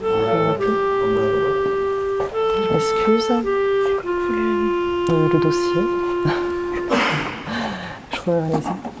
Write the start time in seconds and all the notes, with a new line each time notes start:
0.00 A4
0.58 G4
2.31 A4
3.43 G4
4.03 F4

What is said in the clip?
Je m'excuse. Euh, Le dossier. je crois